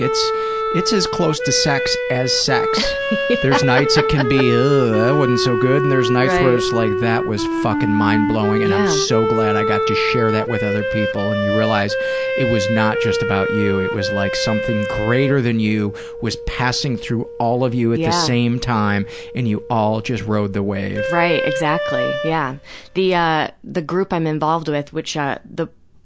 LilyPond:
\new Staff \with { instrumentName = "clarinet" } { \time 4/4 \tempo 4 = 86 a'2 b'4. a'8 | cis''4 b'8 a'8 gis'4 fis'4~ | fis'2~ fis'8 e'8 d'4 | g'4 a'2 b'8 c''8 |
d''4 c''4. ais'4. | c''2 ais'2~ | ais'1~ | ais'2 c''4 d''4 | }